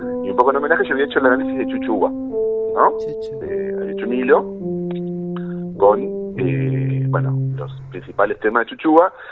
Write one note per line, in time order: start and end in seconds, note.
0.00 1.15 B3
1.16 2.30 C4
2.30 3.45 A3
3.46 4.60 G3
4.60 5.75 F3
5.77 6.35 G3
6.37 7.52 C3